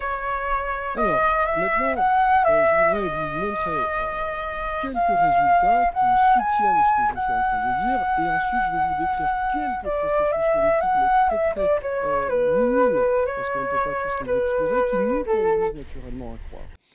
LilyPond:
\new Staff \with { instrumentName = "flute" } { \time 4/4 \tempo 4 = 122 cis''2 dis''4 e''4 | fis''4 e''4 dis''2~ | dis''2 f''2 | fis''4 gis''4. fis''4.~ |
fis''1 | d''4 e''4 fis''4 e''8 d''8 | cis''4 b'2 cis''4~ | cis''4 b'2 a'4 | }